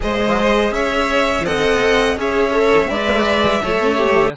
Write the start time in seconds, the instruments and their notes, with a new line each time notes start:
0.00 cello G#3, viola G#4, violin C5 D#5
0.71 cello C#4, violin C#5 E5
1.44 cello C4, viola A4, violin D#5 F#5
2.16 cello C#4, viola G#4, violin C#5 E5
2.51 viola A4
2.88 cello G#3, viola B4, violin D5
3.62 cello A3, viola A4, violin C#5
3.97 viola G4